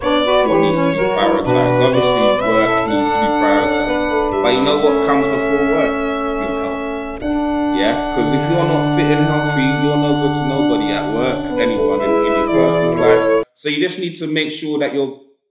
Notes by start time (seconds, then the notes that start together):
0.00 B3 D4 C#5 D5
0.24 F#4 B4
0.46 E3 G4 C#5
0.72 C#4
0.94 F#3 F#4 A#4
1.19 E4
1.42 B2 D4 F#4 B4
1.89 B3 F#4 B4 D5
2.40 C#4 E4 E5
2.64 A4
2.87 D4 F#5
3.61 C#4
3.85 B3 B4
4.09 A3
4.31 G3 E5
4.79 A3 C#4 A4
7.20 D4 F#5
8.18 D3
10.55 D4
11.26 C#4
11.49 B3 B4
11.76 A3
11.99 G#3 E4 E5
12.47 E3 G#4 D5
12.95 A3 A4 C#5